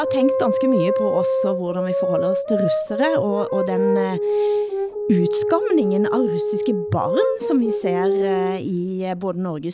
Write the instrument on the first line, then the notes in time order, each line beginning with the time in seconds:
horn
0.00 C5
1.66 C#5
2.45 D#5
2.86 C#5
3.28 A#4
3.48 C5
3.68 A#4
4.09 G#4
4.68 G4
4.91 G#4
6.98 C5
7.39 A#4
7.61 G#4
7.80 G4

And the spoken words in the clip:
har tænkt ganske mye på oss og hvordan vi forholder oss til russere og, og den, eh, utskamningen av russiske barn, som vi ser eh, i eh, både Norge,